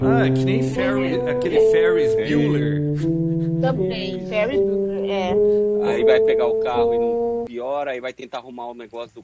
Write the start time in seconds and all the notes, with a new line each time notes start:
0.00 C3
0.75 C4
1.10 B3
1.52 A3
2.26 D3
3.00 E3
3.76 F#3
4.51 G3
5.28 G#3
5.98 A3
6.74 A#3